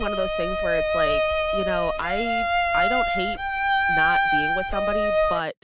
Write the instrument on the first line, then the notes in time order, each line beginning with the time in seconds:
violin
0.00 D#5
2.02 F5
3.36 G5
4.72 D#5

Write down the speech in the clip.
one of those things where it's like, you know, I I don't hate not being with somebody, but